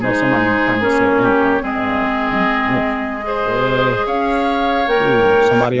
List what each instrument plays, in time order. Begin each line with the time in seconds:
0.00 bassoon G#3, clarinet D#4, oboe G#4, flute C5
0.79 bassoon A#3, clarinet C#4, flute C#5
1.22 oboe G4
1.59 bassoon G#3, clarinet C4, oboe G#4, flute D#5
3.22 clarinet G#4, oboe C5
4.06 bassoon C#4, oboe C#5, flute F5
4.87 bassoon A#3, clarinet A#4, flute G5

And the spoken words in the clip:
know somebody in the comments said Impact. Uh, Dana Brooke. Uh, ooh, somebody